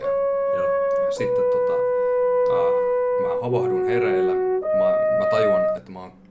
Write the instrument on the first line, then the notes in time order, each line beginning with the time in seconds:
horn
0.00 C#5
1.16 B4
3.47 F#4
4.62 D#5